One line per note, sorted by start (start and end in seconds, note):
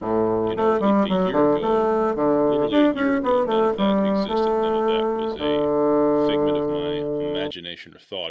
0.01 0.54 A2
0.56 0.79 A3
0.79 1.06 G3
1.09 1.32 F#3
1.32 1.59 D3
1.61 2.15 A3
2.15 2.69 D3
2.70 2.94 D4
2.94 3.21 C#4
3.23 3.46 B3
3.46 3.72 A3
3.77 4.27 G3
4.27 5.34 A3
5.38 7.51 D3